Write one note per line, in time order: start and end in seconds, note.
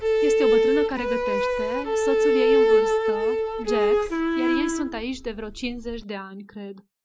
0.00 0.91 A4
0.96 1.84 B4
1.84 3.64 A4
3.64 4.10 G#4
4.10 5.00 E4